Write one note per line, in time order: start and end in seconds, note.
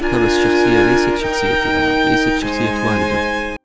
0.00 1.19 D4
0.00 1.20 F4
0.00 2.42 A#4
0.00 1.22 G#5
1.19 2.39 D#4
1.19 3.56 D#4
1.19 2.42 G5
2.41 3.56 G#3
2.41 3.56 C5
2.41 3.56 G#5